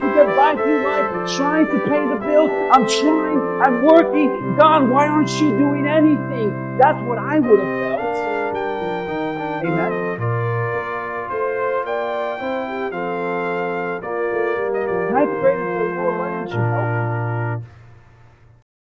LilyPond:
<<
  \new Staff \with { instrumentName = "trumpet" } { \time 4/4 \tempo 4 = 109 c''8 d''8 e''4 d''2 | e''2 d''4. c''8~ | c''1~ | c''4. dis''4 f''4 g''8~ |
g''4. f''8 dis''8 d''4.~ | d''8 c''4 g''2 f''8~ | f''4. d''4~ d''16 dis''16 d''8 c''8~ | c''2 ais'2 | }
  \new Staff \with { instrumentName = "horn" } { \time 4/4 g'4 c''2 b'8 a'8 | g'4 a'2 g'4 | e'1~ | e'4. g'4 ais'4.~ |
ais'4. a'4 ais'4.~ | ais'8 c''4 d''4 c''8 g'8 a'8~ | a'4. f'4 g'4. | f'1 | }
  \new Staff \with { instrumentName = "trombone" } { \time 4/4 e'4 a'2 g'8 f'8 | e'8 d'8 c'2 b4 | g1~ | g4. c'4 d'4.~ |
d'8 dis'8 d'8 c'4 f'4.~ | f'2~ f'8 e'4 c'8~ | c'4. ais2~ ais8~ | ais4 a4 d'2 | }
  \new Staff \with { instrumentName = "tuba" } { \time 4/4 c'8 b8 a8 g8 f4 g4 | c'8 b8 a8 g8 f4 g4 | c1~ | c4. c'4 ais8 gis8 g8 |
f8 dis4 f4 ais,4 ais8~ | ais8 a4 ais4 c'4 f8~ | f4. ais8 a8 g8 f8 dis8 | f2 ais,2 | }
>>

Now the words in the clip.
to get by through life, trying to pay the bill. I'm trying, I'm working. God, why aren't you doing anything? That's what I would have felt. Amen. And I prayed and said, Lord, why didn't you help him?